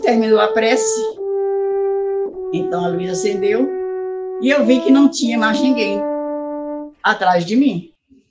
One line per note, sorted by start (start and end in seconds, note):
0.00 1.15 A4
1.16 2.31 G4
2.33 4.58 F#4
4.58 5.16 E4
5.21 6.94 D4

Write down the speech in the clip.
terminou a prece, então a luz acendeu e eu vi que não tinha mais ninguém atrás de mim.